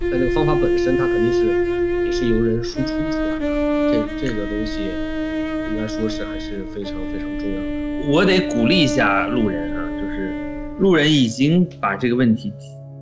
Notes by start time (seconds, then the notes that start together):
0.01 F4
2.74 D#4
3.40 D4
4.07 D#4
6.83 D4